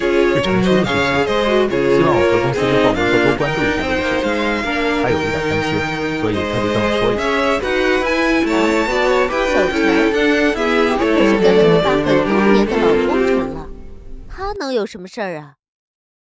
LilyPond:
<<
  \new Staff \with { instrumentName = "violin" } { \time 4/4 \tempo 4 = 142 cis''4. dis''8 f''4 dis''4 | cis''2 dis''4 f''4 | g''2 f''2 | g''2. dis''4~ |
dis''4 e''4 fis''4 gis''4 | a''2 g''2 | fis''4 e''4 cis''4 d''4~ | d''8 c''8 ais'4 a'4 g'4 | }
  \new Staff \with { instrumentName = "violin" } { \time 4/4 gis'4 ais'8 c''8 cis''4 c''4 | gis'4 ais'4 gis'4 f'4 | ais'4 c''2 ais'4~ | ais'2. c''4~ |
c''4 cis''4 b'2 | cis''4 d''8 cis''8 b'4 a'4~ | a'4 gis'4 a'2 | g'8 fis'8 g'4 f'2 | }
  \new Staff \with { instrumentName = "viola" } { \time 4/4 f'4 fis'4 gis'4. fis'8 | f'2 dis'4 ais4 | dis'2. d'4 | dis'1 |
gis'2 fis'4 e'4~ | e'4 fis'4 g'8 fis'8 e'4 | d'4 b4 e'4 a4 | d'2 c'2 | }
  \new Staff \with { instrumentName = "cello" } { \time 4/4 cis'4 fis4 cis4 gis4 | cis4 ais4 c'4 d'4 | dis'8 d'8 c'8 ais8 gis4 ais4 | dis2. gis4~ |
gis4 cis'4 dis'4 e'4 | a4 b4 e'8 d'8 cis'4 | d'4 e'4 a8 g8 fis8 e8 | d4 g4 a8 ais8 c'4 | }
>>